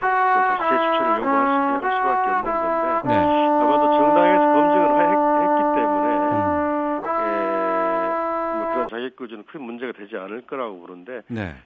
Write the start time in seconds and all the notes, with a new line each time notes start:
0.02 F#4
0.60 E4
1.22 C#4
1.82 F#4
2.45 E4
3.04 D4
7.05 E4